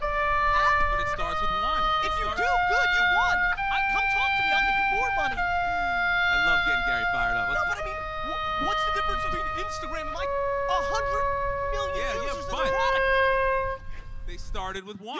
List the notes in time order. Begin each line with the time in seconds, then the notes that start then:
0.00 D5
1.17 D#5
2.36 F5
3.57 G5
5.36 F5
7.77 D#5
10.17 C#5
12.57 C5